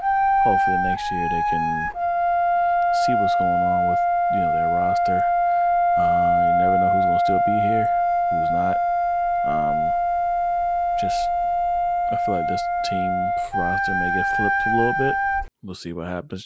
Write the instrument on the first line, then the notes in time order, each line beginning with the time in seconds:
flute
0.00 G5
0.95 G#5
1.93 F5
13.50 G5